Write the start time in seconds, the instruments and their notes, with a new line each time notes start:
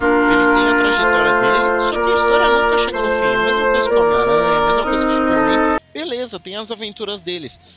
0.00 bassoon A#3, clarinet D4, oboe F4, flute A#4
0.96 bassoon A3, clarinet F4, flute C5
1.92 bassoon A#3, oboe A#4, flute D5
2.92 bassoon A3, oboe C5, flute C5
3.84 bassoon A#3, oboe A#4, flute D5
4.82 bassoon C4, clarinet D#4, flute D#5
5.33 oboe A4